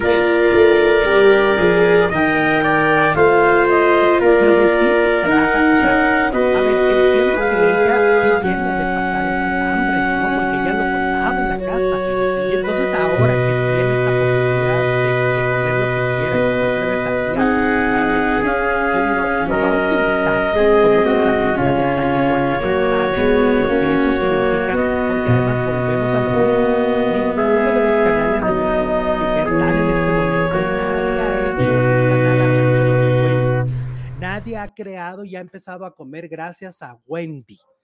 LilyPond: <<
  \new Staff \with { instrumentName = "clarinet" } { \time 4/4 \tempo 4 = 57 d''2 g''4 f''8 dis''8 | d''4 fis''4 dis''4 f''4 | fis''2. cis''4 | dis''1~ |
dis''8 fis''4 f''4 dis''4.~ | dis''8 cis''2. dis''8~ | dis''2 e''4 dis''4 | cis''2 b'2 | }
  \new Staff \with { instrumentName = "trumpet" } { \time 4/4 ais'2 dis''8 d''8 c''4 | ais'2 b'2 | ais'1 | b'1~ |
b'8 gis'2 ais'4 gis'8 | fis'8 f'4 fis'2~ fis'8~ | fis'2 gis'4 dis'4 | gis'4 fis'2. | }
  \new Staff \with { instrumentName = "viola" } { \time 4/4 f'4 g'8 gis'8 ais'4 f'4~ | f'4 dis'4 fis'4 gis'4 | cis'2. fis'4~ | fis'1~ |
fis'8 dis'4 cis'2 c'8~ | c'8 cis'4 ais8 b8 cis'8 ais8 b8~ | b1~ | b4 ais4 dis'2 | }
  \new Staff \with { instrumentName = "tuba" } { \time 4/4 ais8 a8 g8 f8 dis4 a4 | ais4 dis'8 cis'8 b4 gis4 | fis1~ | fis8 b,2. b8~ |
b8 c'4 cis'4 fis4 gis8~ | gis8 cis4 fis8 gis8 ais8 fis8 b8 | b,4 ais4 gis4 fis4 | e4 fis4 b,2 | }
>>